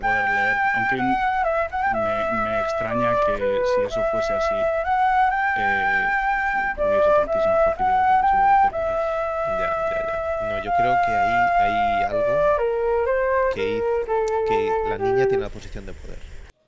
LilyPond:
\new Staff \with { instrumentName = "flute" } { \time 4/4 \tempo 4 = 124 g''2 fis''4 e''8 fis''16 g''16 | e''2 d''4 b'4 | e''2 fis''4 g''4~ | g''2 d''4 e''4 |
fis''4 g''4 e''2~ | e''2 f''2~ | f''4 d''4 ais'4 c''4 | ais'4 a'2 g'4 | }